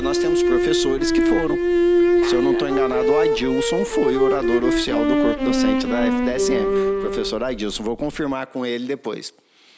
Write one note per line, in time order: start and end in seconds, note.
0.00 0.98 F4
0.98 1.47 E4
1.47 2.69 F4
2.69 2.90 G4
2.90 3.39 A4
3.41 3.89 A#4
3.90 4.14 A4
4.14 4.38 G4
4.40 4.62 F4
4.62 4.86 E4
4.89 5.37 D4
5.37 5.84 C4
5.84 6.32 B3
6.35 7.32 G3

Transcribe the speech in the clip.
Nós temos professores que foram. Caramba. Se eu não estou enganado, o Adilson foi o orador oficial do corpo docente da FDSM. Professor Adilson, vou confirmar com ele depois.